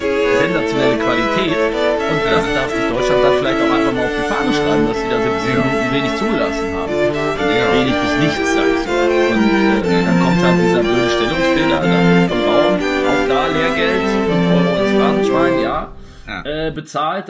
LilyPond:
<<
  \new Staff \with { instrumentName = "violin" } { \time 4/4 \tempo 4 = 122 cis''4. d''8 e''4 cis''8 d''8 | e''4 fis''8 e''8 d''4 e''4 | fis''2 e''2~ | e''2 d''8 e''8 f''4 |
g''2 f''8 g''4. | a''2 g''2 | f''4 d''4 g''8 f''8 e''4~ | e''4 d''2 c''4 | }
  \new Staff \with { instrumentName = "violin" } { \time 4/4 gis'4 a'4 b'4 a'4~ | a'2 b'4 a'4~ | a'1~ | a'2. d''4~ |
d''4 g'4 c''4 ais'4 | a'8 ais'8 c''8 a'8 d''4 c''8 ais'8 | a'4 f'4 g'2 | a'2 g'2 | }
  \new Staff \with { instrumentName = "viola" } { \time 4/4 e'1~ | e'8 cis'8 d'8 e'8 fis'4 e'4 | d'2 cis'2~ | cis'2 f'8 g'8 a'4 |
d'4 e'4 f'4 e'4 | c'4 f'2 e'4 | c'4 d'2 c'4~ | c'2 b4 e'4 | }
  \new Staff \with { instrumentName = "cello" } { \time 4/4 cis'8 b8 a4. gis8 a8 b8 | cis'8 a8 d'8 cis'8 b4 cis'4 | d'4 d4 a2~ | a2 d4 d'8 c'8 |
ais8 a8 ais4 a4 g4 | f2 ais4 c'4 | f4 ais4 b4 c'8 b8 | a8 g8 f4 g4 c4 | }
>>